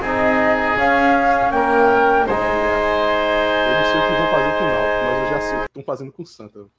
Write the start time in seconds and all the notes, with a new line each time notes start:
0.00 C4 D#4 G#4 D#5
0.76 C#4 F5
1.50 A#3 A#4 G5
2.26 G#3 D#4 C5 G#5